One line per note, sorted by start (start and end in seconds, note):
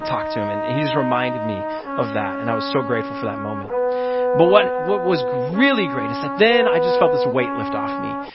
0.00 1.83 D#4
1.83 3.68 C#4
3.69 5.53 B3
5.53 6.45 C#4
6.46 7.36 B3
7.36 8.28 C#4